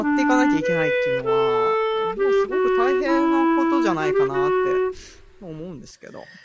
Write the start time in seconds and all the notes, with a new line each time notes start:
0.00 D4
0.60 B4
1.23 A4
2.16 G4
2.48 F#4
3.04 E4
3.99 F#4
4.12 G4
4.30 F#4